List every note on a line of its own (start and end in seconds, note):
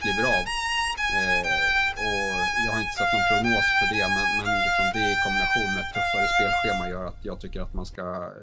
0.00 0.45 G#5
0.45 0.95 A#5
0.97 1.43 G#5
1.43 1.93 G5
1.96 2.95 G#5
2.96 3.43 F5
3.43 3.92 G5
3.92 4.42 G#5
4.45 4.93 F5
4.93 5.92 G5
5.94 6.93 F5